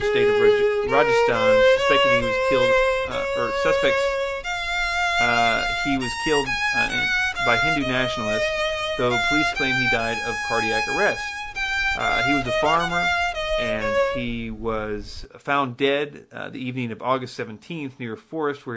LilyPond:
\new Staff \with { instrumentName = "violin" } { \time 4/4 \tempo 4 = 135 gis'2 ais'4 c''4 | cis''4 c''2 cis''4~ | cis''2 f''2~ | f''4. ais''4 gis''4 fis''8~ |
fis''8 f''4 dis''2~ dis''8~ | dis''8 f''4 g''4 gis''4.~ | gis''2 g''4 f''4 | dis''8 f''16 fis''16 f''4 dis''4 cis''4 | }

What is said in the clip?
state of Raj- Rajasthan suspected he was killed, uh, or suspects uh, he was killed uh, by Hindu nationalists, though police claim he died of cardiac arrest. Uh, he was a farmer and he was found dead uh, the evening of August 17th near a forest where